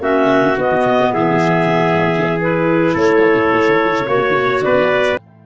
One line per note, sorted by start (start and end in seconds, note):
0.00 0.56 A#3
0.00 0.56 C#4
0.00 1.12 F#4
0.00 0.58 E5
0.57 1.13 B3
0.57 2.40 B3
0.57 1.13 D#5
1.12 2.95 E3
1.12 2.94 G#4
1.12 2.39 E5
2.40 4.06 E4
2.40 2.97 B4
2.94 4.07 A3
2.94 4.06 A4
2.94 4.62 C#5
4.06 4.63 A#3
4.06 5.17 F#4
4.06 4.63 C#5
4.62 5.17 B3
4.62 5.17 B4
4.62 5.17 D5